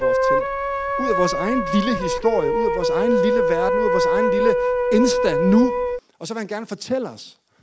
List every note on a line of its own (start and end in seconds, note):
0.00 0.40 C5
0.40 1.99 C#5
1.99 2.19 B4
2.22 2.79 A#4
2.79 5.99 B4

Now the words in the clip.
vores telt. Ud af vores egen lille historie, ud af vores egen lille verden, ud af vores egen lille insta nu. Og så vil han gerne fortælle os